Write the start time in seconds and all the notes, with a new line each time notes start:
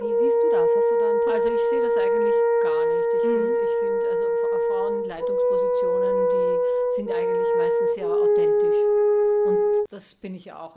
0.00 A#4
5.18 B4
7.05 A#4
7.99 G#4